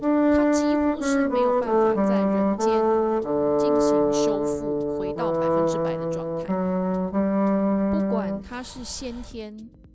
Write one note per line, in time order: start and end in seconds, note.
0.00 0.97 D4
0.99 1.29 C#4
1.29 1.61 B3
1.65 1.94 A3
1.94 2.57 G3
2.57 3.21 A3
3.23 5.15 D3
5.15 6.44 E3
6.47 7.11 F#3
7.11 8.40 G3